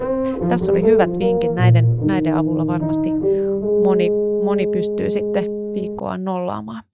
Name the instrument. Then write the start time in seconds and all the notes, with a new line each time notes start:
tuba
0.00 C4
0.40 F3
0.60 G3
0.82 A3
1.01 F3
1.21 A#3
1.58 A#2
2.00 D#3
2.81 D#4
3.21 G3
3.61 G#3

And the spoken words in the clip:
Tässä oli hyvät vinkit. Näiden, näiden avulla varmasti moni, moni pystyy sitten viikkoa nollaamaan.